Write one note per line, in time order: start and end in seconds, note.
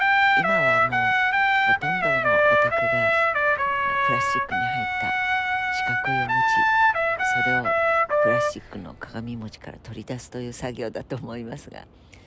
0.00 0.43 G5
0.43 0.88 E5
0.91 1.32 F#5
1.32 1.77 G5
1.81 2.01 F#5
2.01 2.24 E5
2.24 2.68 D5
2.70 3.34 E5
3.34 3.56 D5
3.57 4.47 C#5
4.50 6.04 F#5
6.04 6.26 G5
6.28 6.94 A5
6.94 7.16 E5
7.18 7.63 F#5
7.64 8.08 E5
8.09 8.54 D5